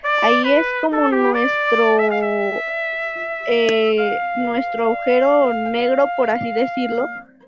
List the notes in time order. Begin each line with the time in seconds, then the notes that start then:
0.03 D5
0.44 B4
0.91 A4
1.11 G4
1.33 D5
1.98 E5
2.11 F5
2.21 E5
3.97 F5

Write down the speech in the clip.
ahí es como nuestro, eh, nuestro agujero negro, por así decirlo,